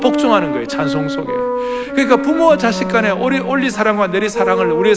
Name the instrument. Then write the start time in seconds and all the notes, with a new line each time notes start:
bassoon
0.00 D4
0.66 C#4
1.24 B3
1.85 C#4
2.49 F#3
3.70 G#3
4.33 A#3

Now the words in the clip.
복종하는 거예요. 찬송 속에. 그러니까 부모와 자식 간에 올리, 올리 사랑과 내리 사랑을 우리의